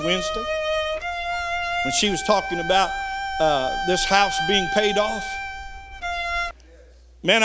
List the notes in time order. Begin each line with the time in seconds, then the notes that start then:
0.00 D#5
1.01 F5
2.05 G5
6.01 F5